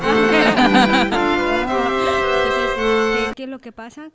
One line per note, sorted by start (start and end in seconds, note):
0.00 0.58 A3
0.00 0.55 A4
0.00 0.56 C5
0.00 0.55 F#5
0.55 1.12 G3
0.55 0.82 D4
0.55 1.10 B4
0.55 1.11 G5
0.84 1.11 E4
1.10 1.68 D4
1.10 1.66 F4
1.10 1.37 A4
1.10 1.66 F5
1.37 1.65 B4
1.66 2.21 C4
1.66 2.77 G4
1.66 3.33 C5
1.66 2.76 E5
2.21 2.75 B3
2.75 3.31 A3
2.75 3.33 A4
2.75 3.32 F#5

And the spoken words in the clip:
Ah, Entonces, ¿qué, ¿qué es lo que pasa?